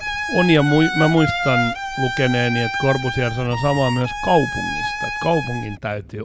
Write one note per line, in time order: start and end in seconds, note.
0.00 0.58 G#5
0.59 1.16 F#5
1.16 1.74 F5
1.75 3.48 G5
3.51 4.04 A#5
4.04 5.77 G#5